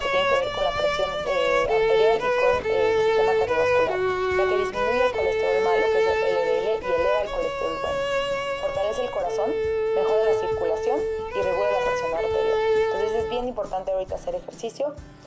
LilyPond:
\new Staff \with { instrumentName = "violin" } { \time 4/4 \tempo 4 = 143 cis''4 d''2 cis''4 | a'4~ a'16 b'4 a'4.~ a'16~ | a'16 b'4 fis'2 b'8.~ | b'16 a'2.~ a'8.~ |
a'16 b'4 cis''2~ cis''8.~ | cis''2 a'2~ | a'2. b'4~ | b'4 a'2. | }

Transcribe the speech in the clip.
que tiene que ver con la presión eh, arterial y con eh, el sistema cardiovascular, ya que disminuye el colesterol malo, que es el LDL, y eleva el colesterol bueno. Fortalece el corazón, mejora la circulación y regula la presión arterial. Entonces es bien importante ahorita hacer ejercicio.